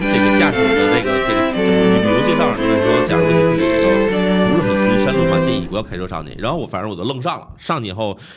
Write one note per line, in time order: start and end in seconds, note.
0.00 0.50 G3
0.00 0.53 D4
0.00 0.50 B4
0.00 0.51 G5
0.50 0.76 A3
0.50 0.74 C4
0.50 1.01 A4
0.50 1.02 F5
0.74 1.02 B3
0.74 1.00 D4
1.02 1.54 C4
1.02 2.02 C4
1.02 1.28 G4
1.02 1.52 E5
1.28 1.53 E4
1.52 2.02 F#3
1.52 2.04 A4
1.52 2.55 D5
2.02 2.54 G#3
2.02 2.53 B3
2.02 2.56 B4
2.56 3.06 A3
2.56 2.82 C4
2.56 2.82 E4
2.56 3.08 C5
2.82 3.07 D4
2.82 3.08 F#4
3.06 3.58 E3
3.06 4.09 E4
3.06 3.57 G#4
3.06 3.58 B4
3.57 3.82 A3
3.57 4.60 A4
3.57 4.09 C5
3.82 4.07 G3
4.09 4.60 F#3
4.09 5.12 D4
4.09 4.60 D5
4.60 5.13 G3
4.60 5.64 G4
4.60 5.12 B4
5.12 5.64 E3
5.12 5.63 C4
5.12 5.63 C5